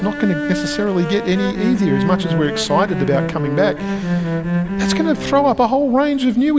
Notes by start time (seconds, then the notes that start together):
0.00 D4
0.87 A#3
1.34 B3
1.54 F#3
1.78 G3
2.21 E3
2.45 A3
2.67 G3
2.90 F#3
3.10 E3
3.32 D3
3.79 G3
4.01 F3
4.22 E3
4.44 F3
4.67 G3
5.12 C3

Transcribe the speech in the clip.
not going to necessarily get any easier as much as we're excited about coming back. That's going to throw up a whole range of new